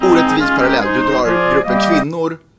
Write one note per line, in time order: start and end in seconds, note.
0.00 0.40 G#2
0.00 0.41 C4
0.00 0.38 D#4
0.00 0.62 G#4
0.38 1.22 G#3
0.38 0.81 C#4
0.38 0.59 F4
0.59 0.79 G4
0.59 0.82 A#4
0.80 1.23 D#4
0.80 1.00 G#4
0.80 1.23 C5
1.01 1.21 C5
1.23 1.65 F3
1.23 1.62 F4
1.23 1.64 G#4
1.23 1.63 D5
1.62 2.03 G3
1.62 2.03 A#3
1.62 2.03 G4
1.62 2.03 D#5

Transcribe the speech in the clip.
orättvis parallell. Du drar gruppen kvinnor,